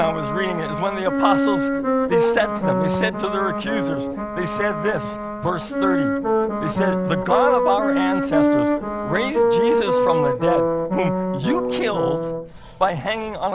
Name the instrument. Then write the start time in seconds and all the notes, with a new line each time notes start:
bassoon
0.00 G#3
1.05 C#4
1.82 C4
2.09 A#3
2.35 G#3
2.60 F#3
3.12 G#3
3.63 C#3
4.15 G#3
5.69 C#4
6.23 A3
6.47 G#3
6.74 F#3
7.26 B3
7.77 C#4
8.29 D4
8.80 G#3
9.33 A#3
9.83 B3
10.38 E3
10.89 F#3
11.40 B2
11.92 E3